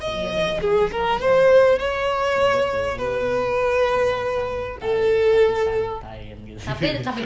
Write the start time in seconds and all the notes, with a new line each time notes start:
0.00 D#5
0.60 G#4
0.91 A#4
1.20 C5
1.78 C#5
2.98 B4
4.81 A4